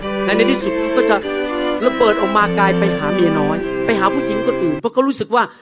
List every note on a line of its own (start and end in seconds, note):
0.00 0.60 G3
0.00 0.29 G4
0.00 0.63 B4
0.00 0.59 D5
0.29 0.59 F4
0.59 1.21 A3
0.59 1.20 E4
0.59 1.22 A4
0.59 1.20 C5
1.22 1.82 B3
1.22 1.82 D4
1.22 1.49 G4
1.22 1.80 D5
1.49 1.79 F4
1.80 2.39 C4
1.80 3.01 C4
1.80 2.42 E4
1.80 2.39 E5
2.39 2.98 F3
2.39 3.01 A4
2.39 3.59 D5
2.98 3.58 G3
2.98 3.61 B3
2.98 4.79 G4
3.61 4.79 C3
3.61 4.79 E4
3.61 4.79 C5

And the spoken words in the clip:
และในที่สุดเขาก็จะระเบิดออกมากายไปหาเมียน้อย ไปหาผู้หญิงคนอื่น เพราะเขารู้สึกว่า